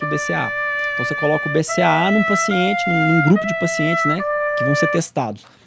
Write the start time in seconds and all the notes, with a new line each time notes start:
0.00 D5
1.68 E5
2.49 F5
3.34 E5
4.19 D5